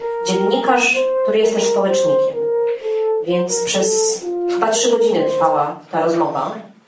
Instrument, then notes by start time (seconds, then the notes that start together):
horn
0.00 A#4
0.93 C5
1.40 A#4
1.86 C5
2.33 A#4
2.81 A4
3.29 C5
3.49 A#4
3.73 A4
4.21 F4
4.72 A#4
5.15 C5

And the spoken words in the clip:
dziennikarz, który jest też społecznikiem. Więc przez chyba trzy godziny trwała ta rozmowa.